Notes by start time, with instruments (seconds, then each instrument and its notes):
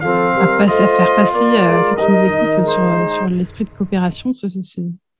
0.00 tuba F3, trombone C4, horn A4, trumpet F5
0.35 tuba G3, horn A#4
0.67 tuba A3, trombone F4, horn C5, trumpet D#5
1.33 tuba A#3, horn A#4, trumpet D5
1.65 tuba G#3
1.96 tuba G3, trombone D#4, trumpet D#5
2.29 tuba D#3
2.62 tuba G#3, trumpet C5
2.95 horn G#4